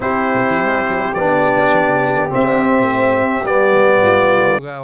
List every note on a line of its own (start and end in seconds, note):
0.00 1.15 C4
0.00 1.15 E4
0.00 4.02 G4
0.00 1.14 C5
1.14 2.30 B3
1.14 2.29 D4
1.14 2.29 D5
2.29 3.44 C4
2.29 3.43 C4
2.29 3.46 E5
3.43 4.58 G3
3.43 4.59 B3
3.43 4.59 D5
4.02 4.59 F4